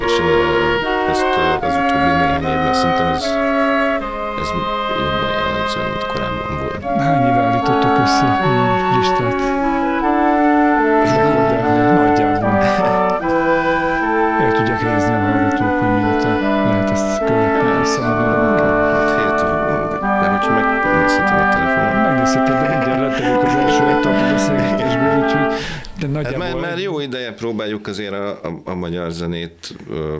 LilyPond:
<<
  \new Staff \with { instrumentName = "flute" } { \time 4/4 \tempo 4 = 75 cis''4 fis''4 f''4 fis''4 | e''4 dis''2.~ | dis''8 f''4 fis''4 a''4 gis''8~ | gis''8 fis''4 e''4 fis''4 d''8~ |
d''8 g''2 fis''4.~ | fis''8 e''4. d''2~ | d''2. e''4~ | e''4 fis''4 e''2 | }
  \new Staff \with { instrumentName = "oboe" } { \time 4/4 ais'4. c''8 cis''4 dis''4 | cis''4 c''2.~ | c''8 cis''2.~ cis''8~ | cis''16 b'16 a'2. g'8 |
a'8 b'4 a'2 b'8~ | b'4. a'4 fis'4.~ | fis'4 g'2.~ | g'4 b'2 a'8 g'8 | }
  \new Staff \with { instrumentName = "clarinet" } { \time 4/4 f'4 fis'4 gis'2~ | gis'1~ | gis'4. cis'4 fis'4. | e'4 d'4 cis'8 d'4 b8~ |
b8 e'2 d'4.~ | d'4. cis'4 a4.~ | a4 b8 c'8 d'8 b8 c'4~ | c'4 d'2 cis'4 | }
  \new Staff \with { instrumentName = "bassoon" } { \time 4/4 ais4 dis'4 cis'4 c'4 | cis'4 gis2.~ | gis8 cis'4 a8 gis8 fis4 cis'8~ | cis'8 d'4 a4 d4 g8 |
fis8 e4 a4 d'8 cis'8 b8 | a8 g4 a4 d4.~ | d4 g8 a8 b8 g8 c'4~ | c'4 b8 a8 g4 a4 | }
>>